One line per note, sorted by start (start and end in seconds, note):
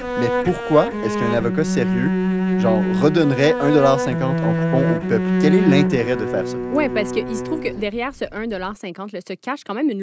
0.00 0.45 B3
0.48 0.91 A#3
0.91 1.37 G#3
1.39 3.21 F#3
3.21 4.10 B3
4.10 5.01 E3
5.01 5.92 F#3
5.93 7.75 B2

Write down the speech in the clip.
mais pourquoi est-ce qu'un avocat sérieux, genre, redonnerait 1,50 en coupon au peuple? Quel est l'intérêt de faire ça? Oui, parce qu'il se trouve que derrière ce 1,50 là, se cache quand même une